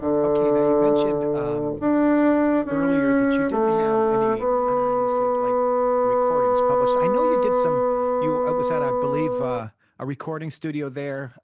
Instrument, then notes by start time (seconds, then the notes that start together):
bassoon
0.00 D3
1.80 D4
2.65 C#4
3.51 A3
4.38 B3